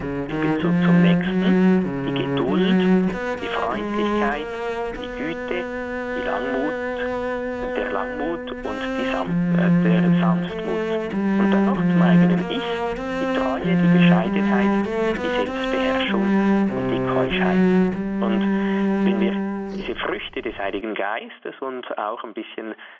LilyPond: \new Staff \with { instrumentName = "cello" } { \time 4/4 \tempo 4 = 97 cis8 dis8 f4 fis4 cis4 | fis4 b8 ais8 gis4 ais4 | b1~ | b2 c'4 f4~ |
f4 a4 g4 f4 | ais4 c'4 f4 g4 | a8 b8 c'4 g4 c4 | fis4 g2. | }